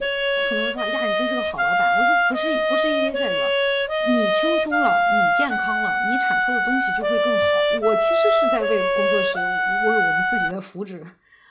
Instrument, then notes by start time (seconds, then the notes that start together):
clarinet
0.00 C#5
0.76 D#5
1.57 F5
2.33 D#5
3.13 C#5
3.88 D#5
4.70 F5
5.48 F#5
7.01 D5
7.81 E5
8.59 C#5
9.34 F#5